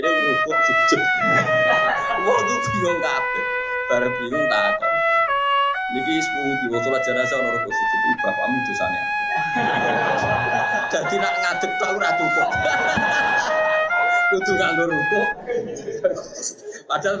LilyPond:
\new Staff \with { instrumentName = "trumpet" } { \time 4/4 \tempo 4 = 125 dis''4 e''4 fis''8 e''8 dis''4 | cis''2 b'2~ | b'4 dis''4 e''4 cis''4 | fis''2 e''2 |
a''4 gis''2.~ | gis''2. f''4 | fis''4 f''4 fis''4 gis''4 | dis''4 f''4 fis''4 gis''4 | }